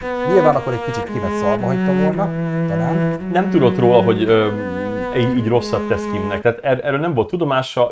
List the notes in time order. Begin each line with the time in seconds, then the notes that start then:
0.01 B3
0.53 A#3
1.07 G#3
1.59 F#3
2.14 E3
3.19 F#3
4.30 B3
5.36 G#3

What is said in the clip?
Nyilván akkor egy kicsit kimet szarba hagyta volna, talán. Nem tudott róla, hogy ö, így, rosszat tesz Kimnek. Tehát er, erről nem volt tudomása.